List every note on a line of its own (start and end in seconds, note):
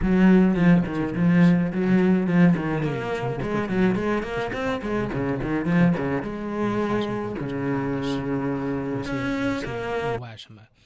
0.02 0.55 F#3
0.55 0.83 F3
0.86 1.14 D#3
1.15 1.72 F3
1.72 2.26 F#3
2.26 2.55 F3
2.56 2.82 D#3
2.82 3.39 A#3
3.42 3.68 G#3
3.68 3.95 F#3
3.95 4.22 G#3
4.22 4.51 A#3
4.52 4.81 C4
4.82 5.10 G#3
5.12 5.40 C#3
5.42 5.65 D#3
5.65 5.93 F3
5.97 6.22 C#3
6.22 7.35 G#3
7.38 9.05 C#3
9.05 9.62 C#4
9.64 10.19 A#3